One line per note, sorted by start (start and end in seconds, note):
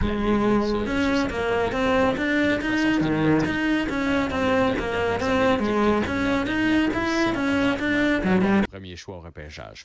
0.01 0.86 G#3
0.86 1.29 C#4
1.30 1.72 A#3
1.72 2.15 C4
2.17 2.60 D4
2.61 3.01 D#4
3.01 3.44 D#3
3.45 3.88 D#4
3.89 4.30 C#4
4.30 4.73 C4
4.78 5.20 A#3
5.20 5.59 C4
5.59 6.02 G#3
6.06 6.46 C#4
6.46 6.89 D#4
6.93 7.34 E4
7.34 7.78 C#4
7.79 8.22 D4
8.23 8.41 F#3
8.41 8.62 G3